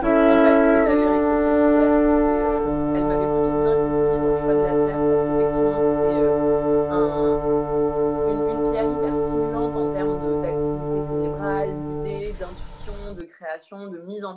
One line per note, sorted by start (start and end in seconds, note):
0.00 0.86 C#4
0.00 0.86 E4
0.00 12.19 A4
0.00 0.88 E5
0.86 2.60 D4
0.86 12.17 D4
0.86 12.19 F#5
2.64 12.20 D3